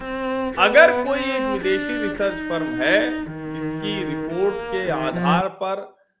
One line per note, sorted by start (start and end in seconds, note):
0.00 0.54 C4
0.56 1.06 B3
1.06 1.60 C4
1.62 2.16 D4
2.17 3.26 D#4
3.26 4.30 D#3
4.30 4.84 A#3
4.87 5.13 D#3
5.13 5.40 F3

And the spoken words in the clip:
अगर कोई एक विदेशी रिसर्च फर्म है जिसकी रिपोर्ट के आधार पर